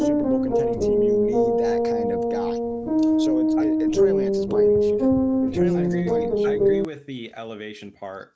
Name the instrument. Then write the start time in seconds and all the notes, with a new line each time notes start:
tuba
0.00 D4
0.23 C4
0.50 A#3
0.80 G#3
1.32 A#3
2.86 D#4
3.94 G3
4.50 G#3
4.99 C4
5.55 F3
6.06 A#3
6.30 G#3
6.59 G3